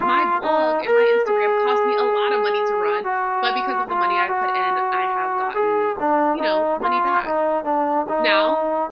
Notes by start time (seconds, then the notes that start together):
0.00 F4
0.43 D#4
0.85 A#4
1.25 G#4
3.04 F#4
3.88 F4
4.28 F#4
5.54 G#4
5.99 D4
6.38 D#4
6.82 F4
7.24 D#4
7.64 D4
8.08 D#4